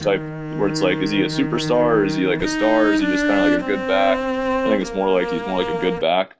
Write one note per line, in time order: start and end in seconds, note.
0.00 2.40 D#3
2.42 3.01 D#4
3.01 3.61 D4
3.61 4.81 C4
4.82 6.02 A#3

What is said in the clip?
type where it's like, is he a superstar or is he like a star? Or is he just kind of like a good back? I think it's more like he's more like a good back,